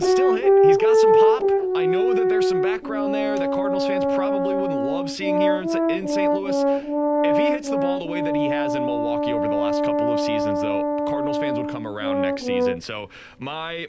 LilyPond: \new Staff \with { instrumentName = "horn" } { \time 4/4 \tempo 4 = 150 fis'4 g'4 a'4. g'8 | fis'2. cis'4~ | cis'1~ | cis'4 d'4 e'4 d'4 |
cis'4 d'2 cis'4 | d'1~ | d'1~ | d'2 cis'4 b4 | }